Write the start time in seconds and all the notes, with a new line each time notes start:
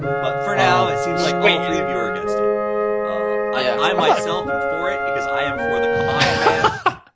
0.00 C#3 G#4 C#5 F5
1.12 F3
1.70 F#3
2.21 G#3 C5 D#5
4.44 C#4 C#5 F5
5.55 A#3 A#4 G5